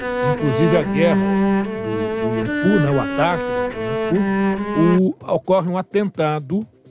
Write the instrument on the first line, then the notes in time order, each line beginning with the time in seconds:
cello
0.00 B3
0.38 A3
0.84 G3
1.65 A3
2.45 D4
2.91 C#4
3.28 B3
3.73 A3
4.16 G3
4.57 G#3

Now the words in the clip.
inclusive, a guerra do, do Yom Kippur, né? o ataque da guerra do Yom Kippur, o, ocorre um atentado,